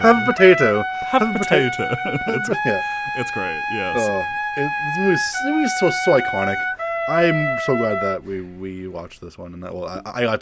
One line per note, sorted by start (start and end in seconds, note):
0.00 0.36 F#5
0.36 0.72 E5
0.73 2.51 F#5
2.52 5.33 G#5
5.33 6.76 F#5
6.78 8.20 E5